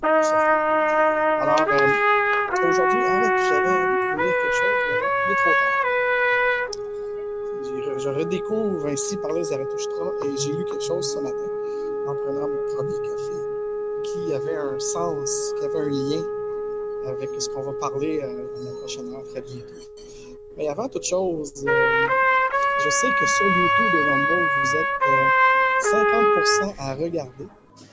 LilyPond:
\new Staff \with { instrumentName = "trumpet" } { \time 4/4 \tempo 4 = 72 dis'2 gis'4 fis'4~ | fis'4 b'4 cis''4 b'4 | gis'1~ | gis'1~ |
gis'1~ | gis'1~ | gis'2 ais'8 c''8 cis''4~ | cis''2 c''4 gis'4 | }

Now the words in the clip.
pour ce faire. Alors, euh, aujourd'hui, ah ouais, j'avais envie de vous lire quelque chose, mais là, il est trop tard. Je redécouvre ainsi parler Zarathustra et j'ai lu quelque chose ce matin en prenant mon premier café qui avait un sens, qui avait un lien avec ce qu'on va parler euh, dans la prochaine heure très bientôt. Mais avant toute chose, euh, je sais que sur YouTube et Rumble, vous êtes 50% à regarder,